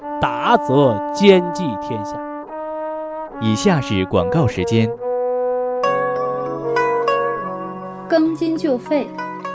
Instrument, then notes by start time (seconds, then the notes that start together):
trombone
0.00 D4
2.48 D#4
3.31 C#4
4.13 B3
4.55 A#3
4.97 B3
6.59 A#3
7.40 F#3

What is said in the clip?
达则兼济天下。”以下是广告时间。庚金就肺，